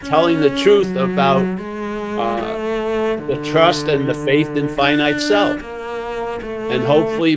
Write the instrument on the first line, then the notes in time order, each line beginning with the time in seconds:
cello
0.01 C#4
0.79 F#3
1.57 G#3
2.40 A3
3.18 D3
4.79 D4
5.60 A#3
6.42 A3